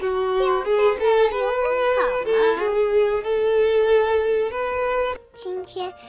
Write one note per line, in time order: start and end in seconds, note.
0.00 0.64 F#4
0.64 0.96 G#4
0.99 1.31 A4
1.31 2.25 B4
2.25 2.57 A4
2.59 3.23 G#4
3.23 4.51 A4
4.51 5.15 B4